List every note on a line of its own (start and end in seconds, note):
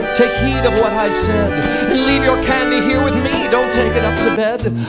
0.00 0.50 B3
0.00 0.99 G4
0.00 0.49 D5
0.00 0.50 G5
0.50 0.97 C4
0.50 0.97 E5
0.50 1.48 A5
0.97 1.21 D4
0.97 1.24 F#4
0.97 1.46 A4
1.25 1.47 C4
1.25 1.46 E4
1.46 1.96 B3
1.46 1.94 D4
1.46 1.95 B4
1.46 2.42 G5
1.96 2.45 C#4
1.96 2.46 E4
1.96 3.41 A4
2.42 3.16 D4
2.42 3.20 D4
2.42 2.91 F#5
2.95 3.92 A5
3.16 3.40 C#4
3.16 3.40 E4
3.40 3.69 B3
3.40 3.89 F#4
3.40 4.14 D5
3.69 3.89 A3
3.89 4.14 B3
3.89 4.36 E4
3.89 4.36 G5
4.14 4.36 C#4
4.14 4.36 E5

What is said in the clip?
take heed of what I said and leave your candy here with me. Don't take it up to bed.